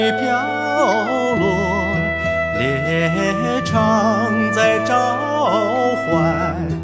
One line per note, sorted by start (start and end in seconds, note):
0.00 1.06 F#5
1.06 3.24 E5
3.25 5.43 D5
5.45 6.53 E5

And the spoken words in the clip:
飘落，猎场在召唤，